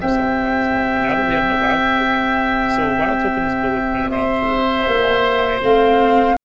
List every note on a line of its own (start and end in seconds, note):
0.00 4.87 C4
0.00 5.62 G4
0.00 4.10 E5
0.00 4.08 G5
4.08 6.35 C5
4.08 5.58 E5
4.87 5.61 A#3
5.61 6.36 A3
5.61 6.37 C4
5.61 6.37 F5